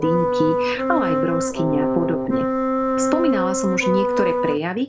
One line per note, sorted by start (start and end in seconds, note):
0.00 0.76 B3
0.76 1.52 C4
1.53 2.29 C3
2.29 3.80 C4
3.80 4.56 B3